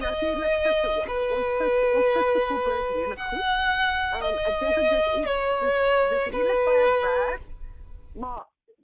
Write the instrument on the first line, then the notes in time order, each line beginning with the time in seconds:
violin
0.00 D#5
1.07 B4
3.16 F#5
4.21 D#5
5.25 C#5
6.32 B4